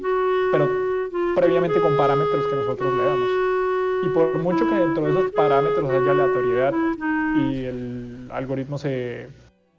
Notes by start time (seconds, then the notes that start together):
0.00 F#4
1.10 F4
1.38 F#4
1.65 G#4
2.77 F#4
4.47 E4
5.01 F#4
5.32 G#4
5.85 F#4
6.67 E4
6.97 D#4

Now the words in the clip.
pero previamente con parámetros que nosotros le damos. Y por mucho que dentro de esos parámetros haya aleatoriedad y el algoritmo se